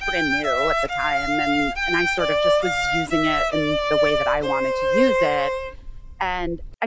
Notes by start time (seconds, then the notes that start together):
0.00 G5
0.43 E5
0.88 F5
1.75 G5
2.18 D5
2.62 F5
3.10 E5
3.52 D5
4.42 C5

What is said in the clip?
brand new at the time and and i sort of just was using it in the way that i wanted to use it and i